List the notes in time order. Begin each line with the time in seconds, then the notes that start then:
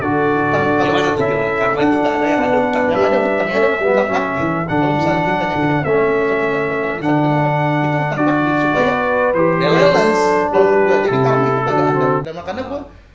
0.00 D3 F#4 A4 D5
0.58 D4
1.18 C#4 E4 E5
1.74 D4 F#5
2.36 B3 B4
2.93 G3 E5
3.50 A3 C#4 A4
3.79 G3 B3
4.07 F#3 C#4
4.39 E3
4.68 D3 D4 F#5
4.98 E3
5.25 F#3
5.54 D3
5.84 A3 C#4 E5
7.00 D3 D4 F#5
8.16 D4 F#4 D5
8.73 B3 B4
9.33 E3 G4 C5
9.63 A4
9.76 G4
9.91 F#3 D4 A4
10.52 G3 G4 B4
11.07 C3 E4 A4
11.65 D3 D4 F#4
11.93 C4